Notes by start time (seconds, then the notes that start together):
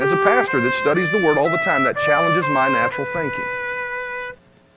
0.00 G4
0.47 C5
0.94 D5
1.44 E5
1.95 D5
2.42 C5
2.91 B4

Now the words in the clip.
As a pastor that studies the Word all the time, that challenges my natural thinking.